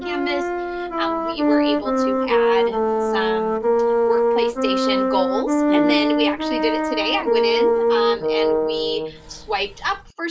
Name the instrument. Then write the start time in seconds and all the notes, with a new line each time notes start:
bassoon
0.00 F4
0.90 E4
1.36 D4
1.83 C4
2.28 A#3
2.70 A3
3.61 A#3
4.54 C4
5.45 D4
6.38 D#4
7.24 A#3
8.20 D#3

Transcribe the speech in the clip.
Canvas, um, we were able to add some workplace station goals. Mhm. And then we actually did it today. I went in um, and we swiped up for